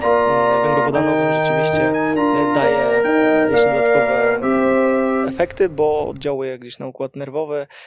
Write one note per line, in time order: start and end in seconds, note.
0.00 0.93 A#3
0.00 0.92 F4
0.00 0.90 D5
0.00 0.91 A#5
0.92 1.72 D#3
0.92 2.16 D#4
0.92 2.59 A#4
0.92 1.93 G5
1.72 2.15 D#4
1.93 2.15 G#5
2.15 2.60 D4
2.15 2.60 F4
2.15 3.03 A#5
2.59 3.04 A#3
2.59 4.41 A#4
2.59 3.04 D5
3.03 3.49 D#4
3.03 3.51 D#5
3.03 3.48 G5
3.51 4.42 A#3
3.51 4.38 D5
3.51 4.41 F5
4.38 5.32 C4
4.38 5.31 G4
4.38 5.29 C5
4.38 5.31 E5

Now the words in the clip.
mm, węglowodanowym rzeczywiście e, daje e, jeszcze dodatkowe mm, efekty, bo oddziałuje gdzieś na układ nerwowy,